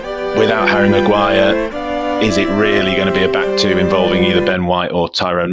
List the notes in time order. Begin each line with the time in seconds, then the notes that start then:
0.00 B3 G4 D5 G5
0.55 G3 F4 B4
1.12 A3 E4 C5
1.70 B3 D4 D5 F5
2.27 C4 E4 E5
2.58 F4
2.85 G4 C5
3.41 G3 D5
3.97 F4 B4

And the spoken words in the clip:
without Harry Maguire, is it really going to be a back two involving either Ben White or Tyrone